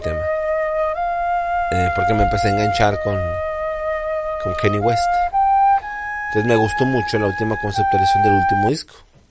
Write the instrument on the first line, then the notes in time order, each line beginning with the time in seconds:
flute
0.00 D#5
0.94 F5
2.88 D#5
4.80 F5
5.31 G5
5.81 G#5
7.74 G5